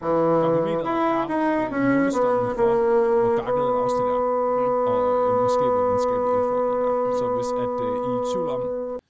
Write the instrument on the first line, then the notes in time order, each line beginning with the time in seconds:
bassoon
0.01 E3
0.83 E4
1.28 D#4
1.70 C#4
2.12 B3
2.56 A#3
3.44 B3